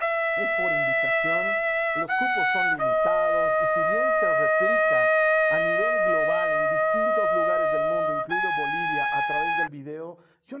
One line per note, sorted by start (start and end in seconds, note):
0.00 2.07 E5
2.08 2.77 F#5
2.78 8.29 D#5
8.29 9.67 G#5